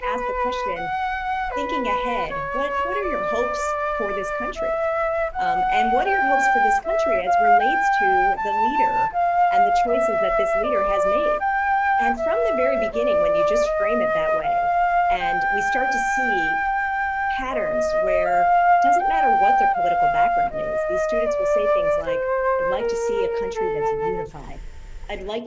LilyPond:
\new Staff \with { instrumentName = "flute" } { \time 4/4 \tempo 4 = 79 b'4 fis''4 b'4 cis''4 | d''2 e''4 fis''4 | g''4 e''8 f''8 g''4 a''4 | f''4 e''4 d''4 g''4 |
e''4 d''4 dis''4 f''4 | g''2. dis''4 | f''4 g''4 f''4 dis''4 | d''4 c''4 ais'4 a'4 | }